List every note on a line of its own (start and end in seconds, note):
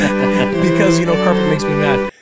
0.00 0.52 G3
0.00 0.51 D4
0.00 1.03 G4
0.00 0.52 B4
0.52 1.05 E3
0.52 1.04 E4
0.52 1.05 C5
1.04 1.54 F#3
1.04 2.09 D4
1.04 1.58 A4
1.04 1.31 D5
1.32 1.59 C5
1.54 2.07 G3
1.54 2.09 G4
1.54 2.09 B4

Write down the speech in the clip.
because you know carpet makes me mad.